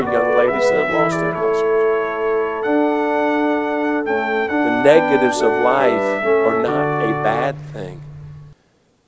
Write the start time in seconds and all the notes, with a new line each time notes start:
0.00 B3 F#4 B4 D5
0.25 A3
0.47 G#3 B3 E5
0.70 F#3
0.89 E3 E4 A4
1.11 G#4 D5
1.33 A3 A4 C#5
2.62 D4 F#5
4.05 A3 C#4 G5
4.48 D4 F#5
4.90 B3 B4 G5
5.34 A3 F#4 F#5
5.78 G3 B4 E5
6.22 A3 C#4 A4
6.65 D3 F#4 D5